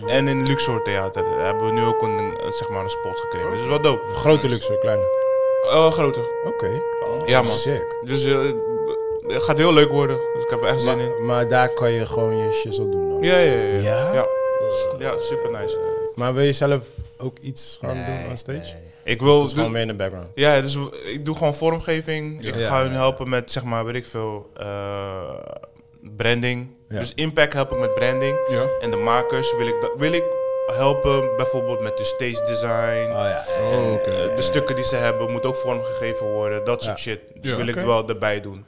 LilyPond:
\new Staff \with { instrumentName = "horn" } { \time 4/4 \tempo 4 = 52 ais'4 a'4 ais'2 | c''4 ais'2 a'4 | ais'2~ ais'8 a'8 g'4 | c''4 ais'8 a'8 ais'2~ |
ais'1~ | ais'1 | c''4 ais'4 c''2 | d''4 c''2. | }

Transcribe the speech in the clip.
En in Luxor Theater Daar hebben we nu ook een, eh, zeg maar een spot gekregen. Dus dat is wel dope. Grote luxe, kleine. Oh, groter. Oké. Oh, Ja, man. Sick. Dus eh, het gaat heel leuk worden. Dus ik heb er echt zin in. Maar, daar kan je gewoon je shizzle doen dan? Ja, ja, ja. Ja? Ja, ja super nice. Maar wil je zelf ook iets gaan doen aan stage? Ik Dus wil... het is gewoon meer in de background. Ja, dus ik doe gewoon vormgeving. Ik ga hun helpen met, zeg maar, weet ik veel, eh, branding. Ja. Dus impact help ik met branding. Ja. En de makers wil ik, wil ik helpen, bijvoorbeeld met de stage design. Oh ja. Oh, oké. De stukken die ze hebben, moet ook vormgegeven worden. Dat soort Ja. shit Ja. wil ik wel erbij doen.